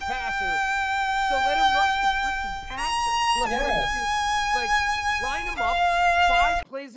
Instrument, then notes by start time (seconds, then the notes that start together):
violin
0.00 G5
2.77 A#5
3.46 G#5
5.57 F5